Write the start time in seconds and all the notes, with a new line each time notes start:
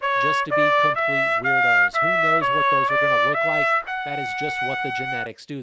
0.01 C#5
0.50 D5
0.95 E5
1.43 F5
1.93 E5
2.41 C#5
2.88 D5
3.34 E5
3.86 F#5